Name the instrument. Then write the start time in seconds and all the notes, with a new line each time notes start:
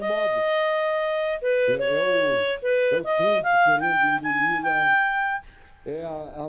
clarinet
0.00 D#5
1.41 B4
1.79 C#5
2.62 B4
3.04 D#5
3.43 F5
3.80 G5
4.23 G#5
4.62 G5